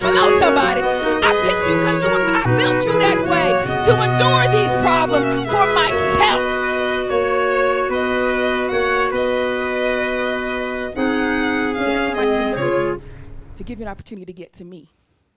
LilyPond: <<
  \new Staff \with { instrumentName = "violin" } { \time 4/4 \tempo 4 = 148 cis''2 dis''2 | cis''2 b'2 | cis''4 dis''2. | e''8 fis''8 e''16 fis''16 e''2 dis''8~ |
dis''4. cis''2 dis''8~ | dis''4. fis''4 dis''4.~ | dis''2. fis''4~ | fis''4 f''4 dis''4 cis''4 | }
  \new Staff \with { instrumentName = "trumpet" } { \time 4/4 ais'8 gis'8 fis'2 b'4~ | b'4 ais'4 fis'4 gis'4 | fis'1~ | fis'4. b'4 cis''4 b'8~ |
b'4. cis''2 b'8~ | b'4. cis''4 b'4.~ | b'2. gis'4~ | gis'1 | }
  \new Staff \with { instrumentName = "clarinet" } { \time 4/4 fis'4 cis'8 ais8 b8 dis'8 gis'4~ | gis'4 fis'8 e'8 dis'4 e'4 | ais4 b2.~ | b8 cis'4 gis'4 fis'4.~ |
fis'1~ | fis'1~ | fis'2. dis'4~ | dis'4 cis'4 c'4 f'4 | }
  \new Staff \with { instrumentName = "tuba" } { \time 4/4 fis8 gis8 ais8 fis8 b8 ais8 gis8 fis8 | e4 fis4 b,4 e8 fis8 | e8 fis8 cis8 b,2 b8~ | b8 ais4 gis4 ais4 b8~ |
b4. ais2 b8~ | b4. ais4 b4.~ | b2. c'4~ | c'4 cis'4 gis4 cis4 | }
>>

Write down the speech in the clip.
Hello, somebody. I picked you because you were, I built you that way to endure these problems for myself. That it might preserve you to give you an opportunity to get to me.